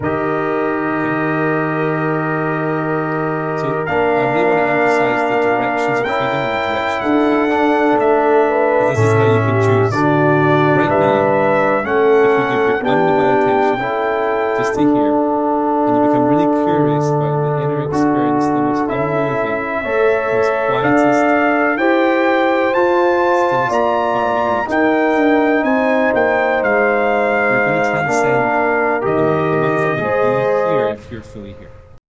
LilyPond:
<<
  \new Staff \with { instrumentName = "trumpet" } { \time 4/4 \tempo 4 = 62 dis''1 | f''2~ f''16 g''4 fis''8.~ | fis''16 e''2 d''4 e''8.~ | e''16 fis''4 g''2 fis''8.~ |
fis''2.~ fis''8 e''8~ | e''4. f''4 g''4 a''8~ | a''8 ais''4 g''4 gis''8 g''8 f''8~ | f''2 dis''2 | }
  \new Staff \with { instrumentName = "horn" } { \time 4/4 ais'1~ | ais'2.~ ais'16 a'8.~ | a'8. b'8 a'8 g'8 fis'4 b'8.~ | b'16 a'4 g'4 a'4.~ a'16~ |
a'1~ | a'8 cis''4 d''4 c''4.~ | c''8 d''4 ais'4 c''4.~ | c''4 ais'2 c''4 | }
  \new Staff \with { instrumentName = "trombone" } { \time 4/4 g'1 | d'2~ d'16 e'4. d'16~ | d'4~ d'16 cis'4 d'4.~ d'16~ | d'16 cis'4 d'4 e'4 d'8.~ |
d'2~ d'8 fis'4 e'8~ | e'8 a'2 g'4 f'8~ | f'4. dis'2~ dis'8~ | dis'4 d'4 g'4 gis'4 | }
  \new Staff \with { instrumentName = "tuba" } { \time 4/4 dis1 | ais2~ ais16 cis'4 d'8.~ | d'16 a4 a,4 d4 g8.~ | g16 a4 b4 cis'4 d'8.~ |
d'4~ d'16 d4~ d16 d'4 cis'8~ | cis'8 a4 d'4 e'4 f'8~ | f'8 ais4 dis'8 d'8 c'8 ais8 gis8~ | gis4 ais4 dis4 gis4 | }
>>